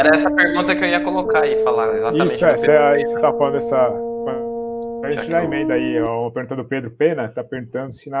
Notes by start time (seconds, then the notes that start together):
0.00 D4
1.23 A3
2.40 A#3
5.43 D#4